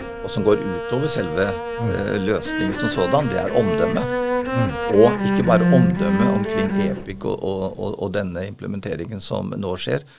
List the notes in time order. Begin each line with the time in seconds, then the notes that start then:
0.00 A#3
2.45 D#4
2.75 D4
2.95 C4
3.22 A#3
3.49 A3
3.96 B3
4.45 C4
4.69 A#3
4.93 G#3
5.18 G3
5.45 F3
5.96 G3
6.44 A3
6.69 G3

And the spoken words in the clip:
og som går utover selve mm. uh, løsningen som sådan, det er omdømme. Mm. Og ikke bare omdømme omkring EPIC og, og, og, og, denne implementeringen som nå skjer,